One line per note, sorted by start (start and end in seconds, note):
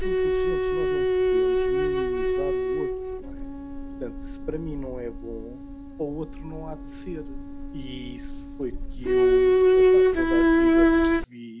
0.00 3.18 F#4
3.18 9.06 C#4
9.06 10.13 F#4
10.14 11.21 E4